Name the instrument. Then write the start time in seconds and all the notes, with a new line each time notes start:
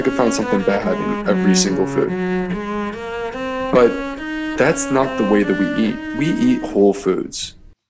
cello
0.00 C#4
0.42 B3
0.60 A#3
0.83 G#3
1.25 F#3
1.69 C#3
2.08 F#3
2.53 G#3
2.93 A#3
3.33 C4
3.78 C#4
4.17 D#4
4.60 C#4
5.04 C4
5.42 D4
5.89 D#4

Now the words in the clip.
could find something bad in every single food. But that's not the way that we eat. We eat whole foods,